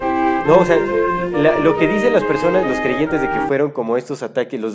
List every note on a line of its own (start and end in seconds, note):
0.00 0.42 C4
0.00 0.43 E4
0.00 0.44 G4
0.00 1.30 C5
0.43 0.67 F3
0.43 1.73 F4
0.43 0.66 A4
0.67 0.89 G3
0.67 0.85 A#4
0.85 1.07 A3
0.85 1.29 C5
1.07 1.29 F3
1.31 1.54 A#3
1.31 2.16 A#4
1.31 1.76 D5
1.55 1.76 G#3
1.73 2.17 G3
1.73 3.26 D#4
1.73 2.20 D#5
2.16 2.39 G#3
2.16 3.04 G#4
2.16 2.61 C5
2.41 2.62 A#3
2.61 2.84 C4
2.61 3.05 D#5
2.85 3.07 C#4
3.05 3.29 D#4
3.05 3.49 G4
3.05 3.49 A#4
3.29 3.49 D#3
3.29 3.49 C#4